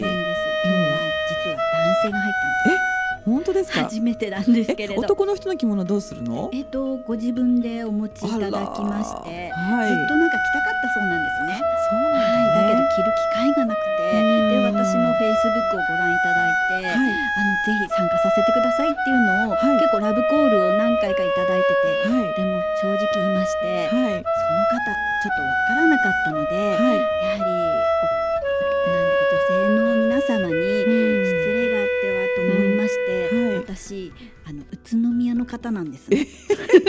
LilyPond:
\new Staff \with { instrumentName = "clarinet" } { \time 4/4 \tempo 4 = 57 dis''4. e''8 fis''4 dis''4~ | dis''1~ | dis''4 fis''2 e''4~ | e''4 dis''4 e''4 fis''4 |
gis''4 e''4 fis''8 e''8 dis''4 | cis''4 dis''2 e''8 gis''8 | fis''4 dis''4 e''4 cis''4~ | cis''4 b'2. | }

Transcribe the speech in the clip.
そうなんです。今日は実は男性が入ったんです、うん、え？本当ですか？初めてなんですけれど。男の人の着物どうするの？えっとご自分でお持ちいただきまして、はい、ずっとなんか着たかったそうなんですね。そうなんだ、ね、はい、だけど着る機会がなくてで私のフェイスブックをご覧いただいて、はい、あのぜひ参加させてくださいっていうのを、はい、結構ラブコールを何回かいただいてて、でも正直言いまして、その方ちょっとわからなかったので、やはりおなんでか女性の皆様に失礼があってはと思いまして、うん。はい、私あの宇都宮の方なんです、ね、